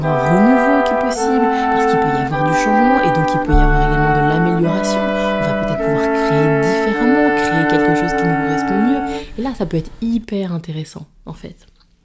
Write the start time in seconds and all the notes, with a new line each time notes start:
0.00 B3 G4 E5
1.14 A3 C4 A4 F#5
2.30 B3 D4 G4 G5
3.45 A3 F#4 F#5
4.62 G3 B4 E5
5.76 A3 C#4 A4
6.91 D3 D4 F#5
8.06 C#4